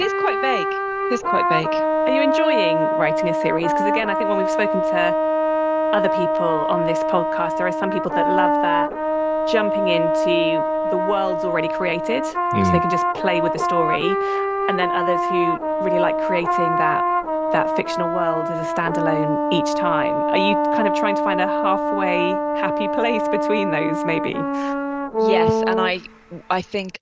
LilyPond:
\new Staff \with { instrumentName = "trombone" } { \time 4/4 \tempo 4 = 74 g'4. f'8 dis'2~ | dis'8 d'8 dis'2.~ | dis'2 d'4 dis'4~ | dis'2.~ dis'16 f'8.~ |
f'16 dis'8 f'8 g'4 f'4 dis'8.~ | dis'16 f'4 dis'8. e'4~ e'16 d'8.~ | d'1~ | d'2 cis'4 a4 | }